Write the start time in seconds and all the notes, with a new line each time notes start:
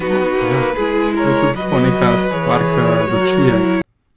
0.00 B3 D#4 F#4 B4
0.35 A#3
0.75 G#3 E4 G#4
1.15 A#4 C#5
1.54 F#3 F#4 B4 D#5
2.30 E3 G#4 C#5
3.06 F#3 F#4 A#4
3.48 E4